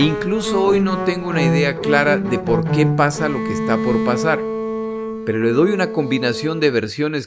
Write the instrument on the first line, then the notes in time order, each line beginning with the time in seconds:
double bass
0.00 G#3
0.43 A3
0.70 G3
0.88 F#3
1.33 E3
1.83 A3
2.04 G3
2.28 F#3
2.47 E3
2.67 D3
3.16 A3